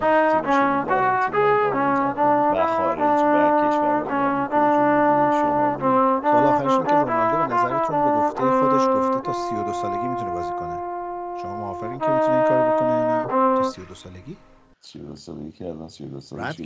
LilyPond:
\new Staff \with { instrumentName = "trombone" } { \time 4/4 \tempo 4 = 140 dis'4 cis'4 fis'4 gis'4 | cis'4 d'4 e'4 d'4~ | d'4. cis'4 d'4.~ | d'4. c'4 d'4 c'8 |
d'8 e'4 f'8 e'8 d'4 c'8~ | c'4. f'2~ f'8~ | f'1 | dis'2. c'4 | }